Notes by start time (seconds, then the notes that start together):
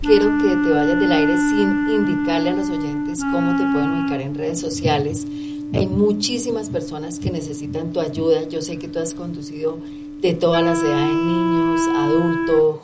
0.02 D4
3.17 C#4
4.21 D4
10.50 E4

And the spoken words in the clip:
quiero que te vayas del aire sin indicarle a los oyentes cómo te pueden ubicar en redes sociales. Hay muchísimas personas que necesitan tu ayuda. Yo sé que tú has conducido de todas las edades, niños, adultos,